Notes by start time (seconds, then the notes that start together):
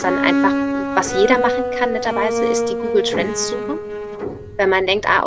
0.00 C#4
1.07 B3
2.08 A#3
3.16 G#3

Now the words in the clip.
dann einfach, was jeder machen kann, netterweise, ist die Google Trends Suche. Wenn man denkt, ah,